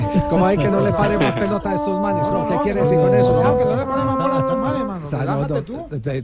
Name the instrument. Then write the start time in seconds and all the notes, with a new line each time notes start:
trombone
0.00 D4
0.55 E4
1.63 D4
2.72 B3
3.83 C4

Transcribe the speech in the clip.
Como hay que no le pare más pelota a estos manes? No, no, ¿Qué no, quiere que decir no, con no, eso? no, ya? que no le pare más bola a estos manes, mano. O sea, no, Relájate no, tú.